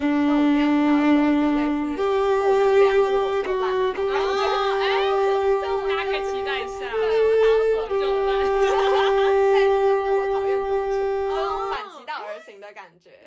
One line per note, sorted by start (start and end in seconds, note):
0.00 1.96 D4
1.96 3.44 G4
3.45 3.94 F#4
3.96 6.90 G4
6.90 7.88 A4
7.88 11.76 G4